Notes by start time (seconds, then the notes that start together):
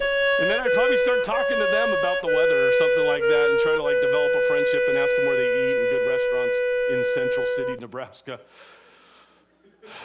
0.00 C#5
0.63 B4
1.31 C#5
2.24 B4
3.19 A#4
3.82 B4